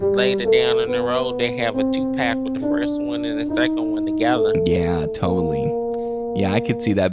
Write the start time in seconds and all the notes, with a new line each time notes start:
0.00 G3
0.44 A3
0.86 B3
1.74 C4
2.62 D4
3.49 D#4
4.34 A3
5.22 A#3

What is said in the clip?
later down in the road they have a two pack with the first one and the second one together. Yeah, totally. Yeah, I could see that